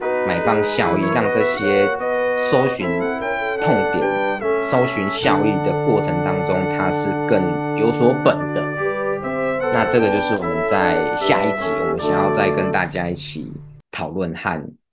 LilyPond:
<<
  \new Staff \with { instrumentName = "trumpet" } { \time 4/4 \tempo 4 = 150 b'2~ b'8 cis''8 dis''8 e''8 | fis''4 dis''2 e''8 fis''8 | g''4 fis''4 g''4 e''4~ | e''4 fis''2.~ |
fis''1~ | fis''4 d''2 e''4 | fis''4 g''4 e''4 fis''4 | e''2 d''2 | }
  \new Staff \with { instrumentName = "horn" } { \time 4/4 fis'4 gis'4. ais'8 b'4 | cis''4 b'2 a'4 | ais'8 a'4. b'4 a'4~ | a'1~ |
a'1~ | a'4 fis'4 b'4 c''4~ | c''4 b'4 a'2 | b'4 a'8 g'8 fis'2 | }
  \new Staff \with { instrumentName = "trombone" } { \time 4/4 dis'2 e'4 fis'4~ | fis'2. e'4~ | e'4 d'2 cis'4~ | cis'4 d'2.~ |
d'1~ | d'2 g'2 | a'4 d'4 e'4 d'4~ | d'4 cis'4 a2 | }
  \new Staff \with { instrumentName = "tuba" } { \time 4/4 b4 gis4 e4 b4 | ais4 b2 c'4 | cis'4 d'4 g4 a4~ | a4 d2.~ |
d1~ | d2 g4 c'4 | b8 a8 b4 cis'4 d'4 | g4 a4 d2 | }
>>